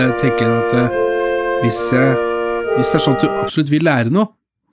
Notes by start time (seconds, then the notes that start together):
0.00 A#3 F4 A#4 D5
0.87 A3 C5
1.74 A#3 A#4 D5
2.63 A3 G4 D#5
3.04 G3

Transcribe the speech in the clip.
jeg tenker at eh, hvis, jeg, hvis det er sånn at du absolutt vil lære noe,